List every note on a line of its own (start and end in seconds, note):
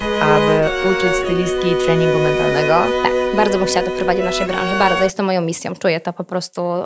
0.00 0.60 G#3
0.00 0.60 G#4
0.00 0.62 B4
0.00 0.61 D#5
0.60 1.22 A#3
0.60 5.09 F#4
0.60 1.56 C#5
0.60 1.24 F#5
1.24 4.48 B3
1.24 4.17 D#5
1.56 4.47 B4
4.18 4.48 E5
4.47 5.10 A#3
4.47 5.08 C#5
4.47 5.10 F#5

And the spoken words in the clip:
aby uczyć stylistki i treningu mentalnego. Tak, bardzo bym chciała to wprowadzić do naszej branży, bardzo. Jest to moją misją, czuję to po prostu